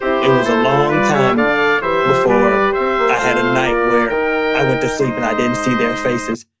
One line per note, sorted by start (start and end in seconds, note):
0.00 0.21 C4
0.00 0.70 E4
0.00 0.44 G4
0.00 0.90 C5
0.21 0.43 B3
0.44 0.92 A3
0.44 0.88 A4
0.71 1.13 F4
0.88 1.34 G3
0.88 1.11 B4
0.88 1.13 D5
1.11 1.34 G4
1.11 1.34 C#5
1.11 1.36 E5
1.34 1.79 D3
1.34 1.80 A4
1.34 1.81 D5
1.34 1.82 F5
1.81 2.04 E3
1.81 3.18 G4
1.81 2.27 C5
1.81 2.27 E5
2.04 2.26 F3
2.26 2.71 G3
2.26 2.72 B4
2.26 2.74 D5
2.72 2.97 C4
2.72 3.62 C5
2.72 3.16 E5
2.97 3.18 A#3
3.16 3.63 A3
3.16 4.11 F4
3.16 3.62 F5
3.62 4.09 A#3
3.62 4.98 A#4
3.62 4.09 D5
4.09 4.99 D#3
4.09 6.35 D#4
4.09 5.00 G5
4.99 6.35 G#3
4.99 6.35 C5
4.99 6.35 D#5